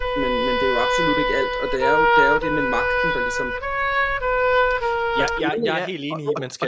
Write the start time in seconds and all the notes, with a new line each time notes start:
0.00 B4
1.79 A#4
2.41 B4
3.61 C#5
4.20 B4
4.80 A#4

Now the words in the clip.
men, men det er jo absolut ikke alt, og det er jo det, er jo det med magten, der ligesom Ja, jeg, jeg er helt enig i, at man skal...